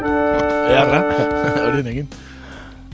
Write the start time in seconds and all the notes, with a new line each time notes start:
0.00 D4 A4 D5 F#5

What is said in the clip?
Earra, horien egin.